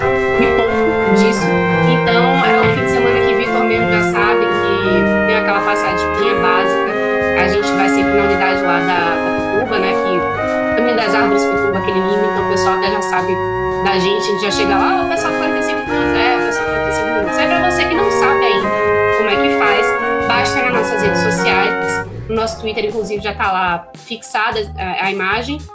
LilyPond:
<<
  \new Staff \with { instrumentName = "trumpet" } { \time 4/4 \tempo 4 = 87 e''4 f''4 g''4 f''4 | e''4 f''4 cis''4 dis''4 | c''4 cis''4 dis''4 f''4~ | f''8 fis''8 gis''4 fis''2 |
f''4 ais''2.~ | ais''4 gis''2. | g''4 gis''4 ais''4 dis''4 | f''4 fis''4 gis''4 fis''4 | }
  \new Staff \with { instrumentName = "trumpet" } { \time 4/4 c''1~ | c''2 ais'2 | gis'4. g'8 gis'2~ | gis'2 cis''4 dis''4 |
cis''1~ | cis''2 gis'4 ais'4~ | ais'4 dis''4 cis''4 c''4 | cis''2 b'4 ais'4 | }
  \new Staff \with { instrumentName = "horn" } { \time 4/4 g'4 a'4 ais'4. a'8 | g'4 f'2 dis'4~ | dis'4 cis'4 c'4 cis'4~ | cis'4 dis'4 cis'4 dis'4 |
gis'4 fis'2.~ | fis'4 f'4 dis'4 f'4 | dis'4. f'8 g'4 gis'4~ | gis'4 cis'2. | }
  \new Staff \with { instrumentName = "double bass" } { \time 4/4 c'8 ais8 a8 g8 f8 e8 f8 a8 | c'8 ais8 a8 f8 ais8 gis8 g4 | gis4 ais4 gis4 cis'4~ | cis'4 c'4 ais4 c'4 |
cis'4 fis2.~ | fis4 cis'4 c'4 d'4 | dis'4 c'4 ais4 gis4 | cis'8 b8 ais8 gis8 fis8 f8 fis4 | }
>>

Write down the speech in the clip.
me poupo disso. Então é o fim de semana que Vitor mesmo já sabe que tem aquela passadinha básica. A gente vai sempre na unidade lá da, da Pituba, né? Que Caminho das Árvores Pituba, aquele lindo, então o pessoal até já sabe da gente, a gente já chega lá, oh, o pessoal 45 minutos, é, o pessoal 45 minutos. É para você que não sabe ainda como é que faz, basta ir nas nossas redes sociais. No nosso Twitter, inclusive, já está lá fixada a, a imagem,